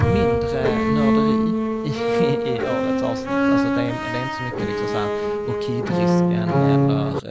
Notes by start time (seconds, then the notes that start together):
0.00 A#3
0.66 A3
1.96 A#3
2.62 C4
3.25 C#4
3.87 D#4
4.58 G#3
5.89 F3
6.50 C#3